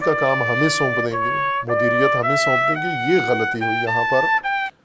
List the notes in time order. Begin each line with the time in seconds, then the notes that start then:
0.00 D5
1.11 C#5
1.68 D5
2.22 E5
2.75 F#5
3.60 G5
3.86 A5
4.43 G5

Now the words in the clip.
کا کام ہمیں سونپ دیں گے، مدیریت ہمیں سونپ دیں گے، یہ غلطی ہوئی یہاں پر